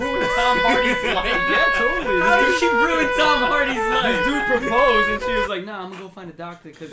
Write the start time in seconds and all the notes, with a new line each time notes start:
0.00 B4
1.15 C#5
2.04 B4
2.61 A#4
2.88 B4
3.75 A4
4.03 B4
4.31 G#4
4.61 C#5
5.21 B4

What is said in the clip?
ruined Tom Hardy's life? Yeah, totally. How This did she ruin Tom Hardy's life? This dude proposed, and she was like, "Nah, I'm gonna go find a doctor because